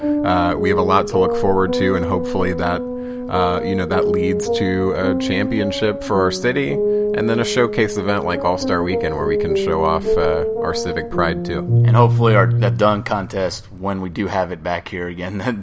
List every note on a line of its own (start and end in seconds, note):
0.00 0.54 D4
0.54 1.10 G#3
1.12 1.65 A#3
1.65 3.32 B3
3.32 3.88 A#3
3.89 4.44 G#3
4.45 5.01 A#3
5.01 5.56 C4
5.56 6.12 C#4
6.12 6.67 F#3
6.68 8.32 G#3
8.32 8.60 C#4
8.61 8.89 C4
8.90 9.18 A#3
9.19 9.46 G#3
9.46 10.02 G3
10.04 10.55 A3
10.55 11.11 A#3
11.12 11.67 F3
11.67 12.78 A#2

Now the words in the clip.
Uh, we have a lot to look forward to, and hopefully that uh, you know that leads to a championship for our city and then a showcase event like All Star Weekend where we can show off uh, our civic pride too. And hopefully, our that dunk contest when we do have it back here again, that,